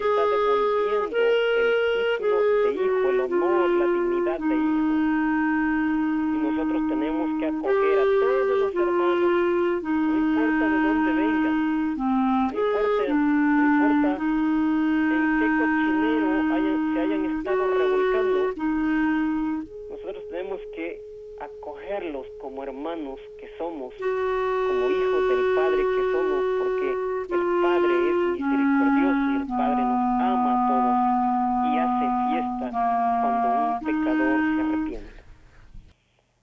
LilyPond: \new Staff \with { instrumentName = "clarinet" } { \time 4/4 \tempo 4 = 55 gis'4 ais'4 gis'8 fis'8 f'4 | dis'2. g'4 | f'4 dis'2 c'8 gis'8 | d'4 dis'2. |
fis'4 dis'4 gis'2~ | gis'2 fis'2~ | fis'4 f'4 cis'4 b4~ | b2 ais4 dis'4 | }